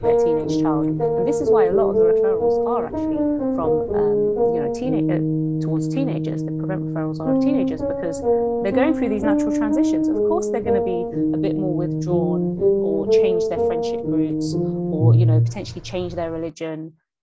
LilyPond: \new Staff \with { instrumentName = "tuba" } { \time 4/4 \tempo 4 = 124 ais4 dis4 ais4 a8 g8 | a4 ais4 dis'8 d'8 c'8 ais8 | gis4 ais4 dis2~ | dis2. c'4 |
cis'4 ais4 c'4 d'4 | dis'4 gis4 ais4 dis4~ | dis4 f4 g4 a4 | ais4 dis4 f4 ais,4 | }